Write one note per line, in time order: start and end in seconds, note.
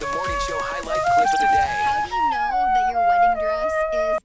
0.01 0.85 C#5
0.86 1.03 D#5
1.03 1.23 F5
1.23 1.65 G5
1.65 2.07 G#5
2.10 2.31 A#5
2.31 2.50 G#5
2.50 2.92 F#5
2.93 3.35 F5
3.35 4.18 D#5